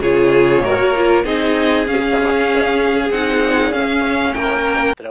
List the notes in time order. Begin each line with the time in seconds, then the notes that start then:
0.00 C#3 F4 G#4 C#5
0.64 A#3 F#4 A#4
0.95 F4
1.23 C4 D#4 G#4 D#5
1.86 C#4 F5
3.10 C4 D#4 F#5
3.71 C#4 F5
4.34 A#3 A#4 G5